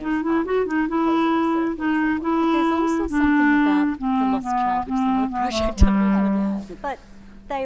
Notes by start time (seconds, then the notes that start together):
0.00 D#4
0.22 E4
0.45 F#4
0.65 D#4
0.88 E4
1.75 D#4
2.20 E4
3.08 D4
3.97 C4
4.40 B3
4.86 C4
5.29 B3
5.50 A3
5.75 G3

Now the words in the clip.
of um, closing of circles or whatnot. But there's also something about the lost child, which is another project I'm yeah, working on. yeah. But they